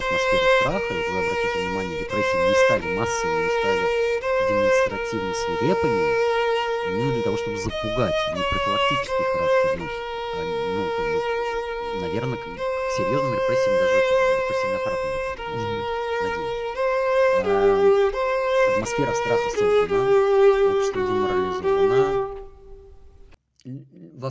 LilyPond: \new Staff \with { instrumentName = "violin" } { \time 4/4 \tempo 4 = 86 c''4 ais'2 c''4 | ais'2 c''4 ais'4~ | ais'2. dis''4 | cis''4 c''4 ais'2~ |
ais'2 c''2~ | c''2 ais'2 | c''4 g'4 c''4 ais'4 | gis'8 g'4. fis'4 g'4 | }